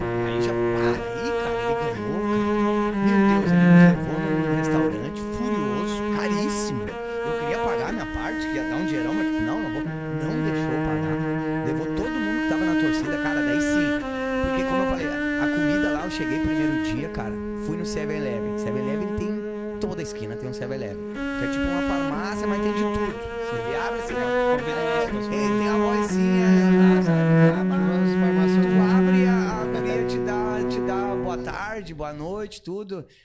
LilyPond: \new Staff \with { instrumentName = "cello" } { \time 4/4 \tempo 4 = 61 ais,4 ais4 gis4 g8 f8 | dis4 gis2 ais4 | dis'2 dis2~ | dis16 dis'4 d'4 c'4 d'8.~ |
d'16 dis'4 gis2~ gis8.~ | gis4. cis'4 gis4 ais8~ | ais8 b8 ais8 gis4 fis4 e8 | fis2 b,2 | }